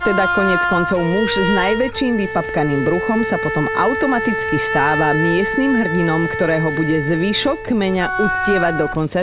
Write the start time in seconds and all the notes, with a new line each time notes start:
0.00 F4
0.95 A#4
1.93 A4
7.98 F#4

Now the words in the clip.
teda konec koncov muž s najväčším vypapkaným bruchom sa potom automaticky stáva miestnym hrdinom, ktorého bude zvyšok kmeňa uctievať do konca